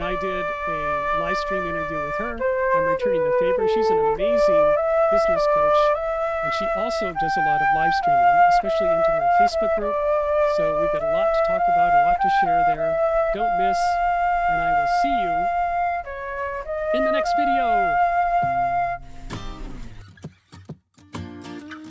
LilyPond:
\new Staff \with { instrumentName = "flute" } { \time 4/4 \tempo 4 = 101 d''1 | c''4 b'4 a'4 d''4 | e''4 d''4 e''2 | g''4. f''4 e''4 f''8 |
e''8 d''2 e''4 f''8~ | f''8 g''8 f''8 e''4 f''4.~ | f''2. cis''4 | dis''4 f''2. | }